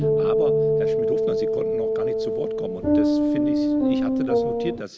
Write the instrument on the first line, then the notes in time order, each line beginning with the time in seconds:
tuba
0.00 A3
2.83 D4
3.80 C4
4.28 A#3